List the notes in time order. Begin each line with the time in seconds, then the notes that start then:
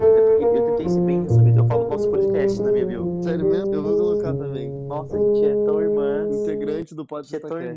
0.00 A3
0.41 A#3
0.83 F3
1.28 A#2
1.70 A#3
1.90 G#3
2.13 G3
2.58 G#3
2.78 F#3
2.98 F3
3.40 G3
3.82 G#3
4.25 C#3
5.11 G#3